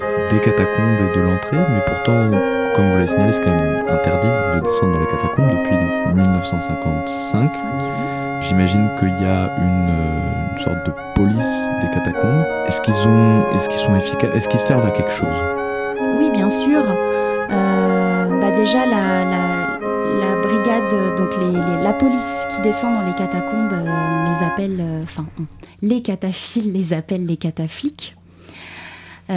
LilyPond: <<
  \new Staff \with { instrumentName = "trumpet" } { \time 4/4 \tempo 4 = 78 dis''2 f''4 g''4 | gis''4 f''4 cis''4 dis''4 | f''1~ | f''2~ f''16 fis''8 gis''4 fis''16~ |
fis''8. gis''2~ gis''8 fis''8 f''16~ | f''16 fis''8 gis''2 fis''8 f''8 dis''16~ | dis''8. f''4 dis''2~ dis''16 | f''2. gis''4 | }
  \new Staff \with { instrumentName = "horn" } { \time 4/4 c''2 cis''2 | dis''4 cis''4 ais'4 gis'4~ | gis'1~ | gis'2.~ gis'8. cis''16~ |
cis''2~ cis''8. c''4 gis'16~ | gis'4.~ gis'16 c''4 ais'4~ ais'16~ | ais'16 gis'2.~ gis'8.~ | gis'1 | }
  \new Staff \with { instrumentName = "trombone" } { \time 4/4 gis'2. ais'4 | gis'2 f'4 dis'4 | cis'1~ | cis'2~ cis'8. dis'4 cis'16~ |
cis'16 dis'8 f'4 dis'8 cis'8 dis'4 cis'16~ | cis'8. dis'4 gis'4 cis'4 dis'16~ | dis'8. cis'4 c'2~ c'16 | cis'2. f'4 | }
  \new Staff \with { instrumentName = "tuba" } { \time 4/4 gis2 cis'4 c'8 ais8 | c'4 cis'4 ais4 c'4 | cis'2 cis2~ | cis4.~ cis16 cis'4 c'4 ais16~ |
ais8. gis2. cis'16~ | cis'8. c'4 gis4 ais4 c'16~ | c'8. cis'4 gis2~ gis16 | cis'1 | }
>>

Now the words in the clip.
des catacombes et de l'entrée, mais pourtant, comme vous l'avez signalé, c'est quand même interdit de descendre dans les catacombes depuis donc 1955. J'imagine qu'il y a une, euh, une sorte de police des catacombes. Est-ce qu'ils est-ce qu'ils sont efficaces Est-ce qu'ils servent à quelque chose? Oui, bien sûr. Euh, bah déjà, la, brigade, donc la police qui descend dans les catacombes, euh, on les appelle, euh, enfin, les cataphiles les appellent les catafliques.